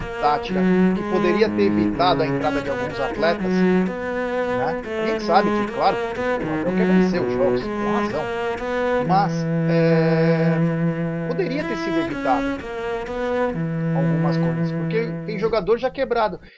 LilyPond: \new Staff \with { instrumentName = "cello" } { \time 4/4 \tempo 4 = 124 ais4 fis4 gis4 gis,4 | cis4 cis'8 b8 ais8 gis8 fis4 | b2 a8. gis4 ais16~ | ais8. b8 dis8 fis4 b,4 gis16~ |
gis8. ais4 b4 e4~ e16~ | e1 | e'4 cis'4 ais4 b4 | e1 | }